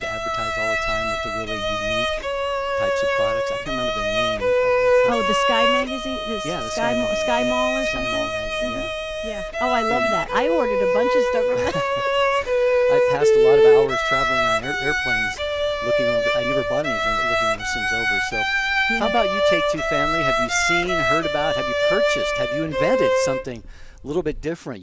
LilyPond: \new Staff \with { instrumentName = "violin" } { \time 4/4 \tempo 4 = 82 e''2 dis''4 cis''4~ | cis''4 dis''4 b'4 cis''4 | dis''1~ | dis''4 e''4 b'2 |
cis''4 b'4 a'4 e''4 | fis''4 d''2 e''4 | fis''4 g''4 d''4 e''4 | f''8 e''8 d''2 c''4 | }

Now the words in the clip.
to advertise all the time with the really unique types of products. I can't remember the name of the company. Oh, the Sky Magazine? The yeah, the Sky, Sky. Sky yeah. Mall or Sky something? Mall magazine, yeah. Yeah. Oh, I love you- that. I ordered a bunch of stuff from that. I passed a lot of hours traveling on air, airplanes, looking over. I never bought anything, but looking at those things over. So, Yeah. how about you, Take Two family? Have you seen, heard about, have you purchased, have you invented something a little bit different,